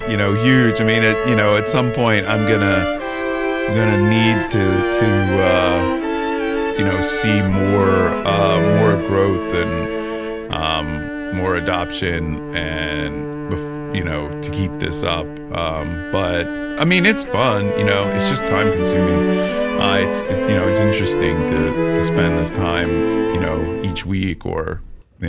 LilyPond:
<<
  \new Staff \with { instrumentName = "violin" } { \time 4/4 \tempo 4 = 80 e''2. f''4 | g''4 a''4 g''2 | a''8 g''16 a''16 fis''4 e''4 d''4 | cis''2 fis''2~ |
fis''1~ | fis''1 | e''4 d''2 c''4 | b'2 a'2 | }
  \new Staff \with { instrumentName = "violin" } { \time 4/4 cis''2. d''4 | c''2 d''4 c''8 ais'8 | a'2 b'4 gis'4 | a'1~ |
a'1~ | a'2. b'4~ | b'8 a'4. b'4. a'8~ | a'4 gis'4 e'2 | }
  \new Staff \with { instrumentName = "viola" } { \time 4/4 a'1 | g'4 f'8 e'8 f'4 e'4~ | e'4 d'4 b4 e'4~ | e'2 d'2~ |
d'1~ | d'1~ | d'8 cis'8 d'4 b4 c'8 e'8 | f'8 b8 e'8 d'8 c'2 | }
  \new Staff \with { instrumentName = "cello" } { \time 4/4 a2. d'4 | e'4 f'4 ais4 c'4 | cis'4 d'4 gis4 e4 | a2 d'2 |
d1~ | d4 d'4. cis'8 b8 a8 | g8 a8 fis4 gis4 a4 | d4 e4 a,2 | }
>>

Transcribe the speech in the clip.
you know huge. I mean, it, you know, at some point I'm gonna gonna need to to uh, you know see more uh, more growth and um, more adoption and you know to keep this up. Um, but I mean, it's fun. You know, it's just time consuming. Uh, it's it's you know it's interesting to to spend this time you know each week or you